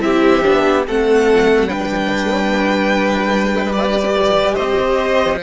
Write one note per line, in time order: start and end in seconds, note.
0.00 0.41 C4
0.00 0.41 E4
0.00 0.86 G4
0.00 0.83 E5
0.42 0.87 B3
0.42 0.84 D4
0.86 1.67 A3
0.86 1.68 C4
0.86 1.67 A4
0.86 1.68 F#5
1.67 4.55 G3
1.67 3.73 D4
1.67 4.54 B4
1.67 3.72 G5
3.72 5.37 G4
3.72 4.54 D5
4.54 5.37 C4
4.54 5.36 C5
4.54 5.37 D#5